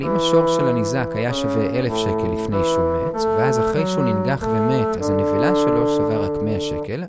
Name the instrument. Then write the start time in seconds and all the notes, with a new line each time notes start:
bassoon
0.01 E3
1.26 C#3
1.86 A2
2.50 E3
3.12 A3
3.74 F#3
4.40 A3
4.98 D3